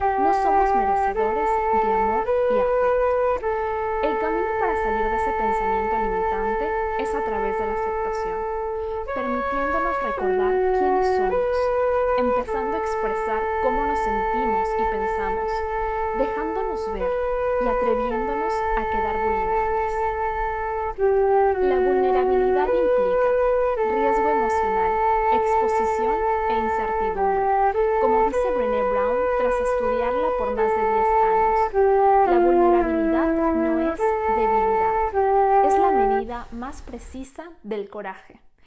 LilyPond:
\new Staff \with { instrumentName = "flute" } { \time 4/4 \tempo 4 = 53 g'4 a'4 b'4 a'4~ | a'1 | cis''4 fis'4 b'4 a'4~ | a'2. b'4 |
a'2~ a'8 g'8 fis'4 | b'4 a'2. | g'8 a'8 b'2 a'4 | g'8 f'8 e'4 a'4 g'4 | }